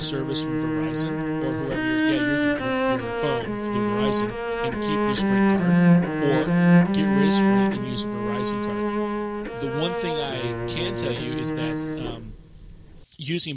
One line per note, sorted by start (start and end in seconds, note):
0.00 1.71 D#3
1.74 2.15 D#4
2.15 2.58 D4
2.59 2.99 C4
2.99 3.42 A#3
3.46 4.29 G#3
4.29 4.72 A#3
4.73 5.16 G#3
5.19 5.59 G3
5.59 6.02 F3
6.05 6.46 D#3
6.46 6.85 F3
6.85 7.71 G3
7.73 9.45 G#3
9.47 10.29 A#3
10.29 11.15 A#2
11.18 12.04 D#3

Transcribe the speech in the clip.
service from Verizon or whoever your yeah your your your phone for the Verizon and keep your Sprint card, or get rid of Sprint and use a Verizon card. The one thing I can tell you is that um, using